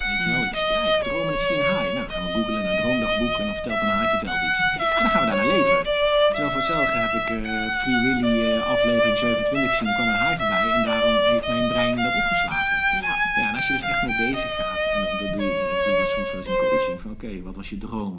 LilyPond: \new Staff \with { instrumentName = "violin" } { \time 4/4 \tempo 4 = 113 fis''4 dis''4 cis''2 | dis''2. e''4 | fis''4 e''4 cis''4 d''4 | e''2 fis''4. d''8~ |
d''2 e''8 f''4 e''8~ | e''8 d''4 dis''4 f''4 g''8~ | g''8 gis''4 g''8 f''8 g''8 dis''4~ | dis''4 cis''2 c''4 | }